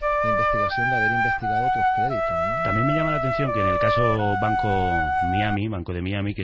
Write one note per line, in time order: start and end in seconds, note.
0.01 0.69 D5
0.69 1.39 G5
1.40 2.09 F#5
2.09 3.46 E5
3.46 4.16 D5
4.17 5.57 F#5